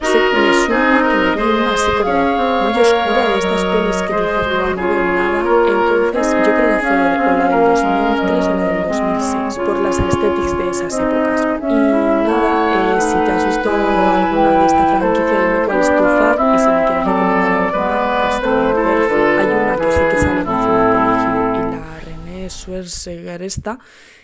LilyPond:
<<
  \new Staff \with { instrumentName = "flute" } { \time 4/4 \tempo 4 = 88 dis''2. f''4~ | f''4 dis''2 cis''4~ | cis''4 dis''4 f''2 | dis''4. cis''2~ cis''8 |
dis''4 e''4 fis''2 | gis''4 g''4 c''4 d''4 | e''4 d''2 c''4 | b'2 a'2 | }
  \new Staff \with { instrumentName = "oboe" } { \time 4/4 ais'4 gis'8 ais'8 c''4 cis''4~ | cis''2 c''4 gis'4 | ais'4 gis'2 ais'4~ | ais'4 gis'2.~ |
gis'2 cis''4 b'4~ | b'2 a'4 g'8 f'8 | e'4 a'4 b'4. a'8~ | a'4 gis'4 e'2 | }
  \new Staff \with { instrumentName = "clarinet" } { \time 4/4 fis'8 f'8 dis'4 gis'2 | ais'2 gis'8 fis'8 f'4~ | f'4 dis'4 cis'2~ | cis'4 c'4 f'2 |
dis'4 cis'8 e'4. dis'4 | e'2. d'4 | c'2 b4 c'8 e'8 | f'8 b8 e'8 d'8 c'2 | }
  \new Staff \with { instrumentName = "bassoon" } { \time 4/4 dis'8 cis'8 c'4 gis4 cis'8 c'8 | ais8 gis8 fis4 gis4 cis4 | ais4 c'4 cis'8 c'8 ais8 gis8 | fis4 gis4 cis2 |
c'4 cis'4 a2 | gis8 fis8 e4 a4 b4 | c'4 fis4 gis4 a4 | d4 e4 a,2 | }
>>